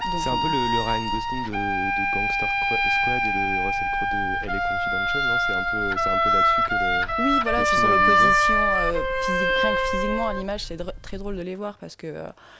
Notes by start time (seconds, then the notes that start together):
0.00 A#5
1.52 G5
4.47 F5
5.95 E5
6.68 F5
7.07 E5
7.44 D5
8.94 C5